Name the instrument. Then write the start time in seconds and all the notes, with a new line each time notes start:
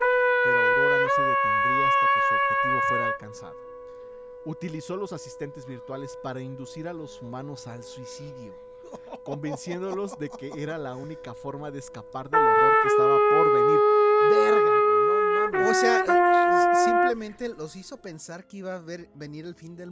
trumpet
0.00 B4
1.06 C#5
3.18 B4
12.33 A4
12.85 G#4
15.53 F#4
16.08 F4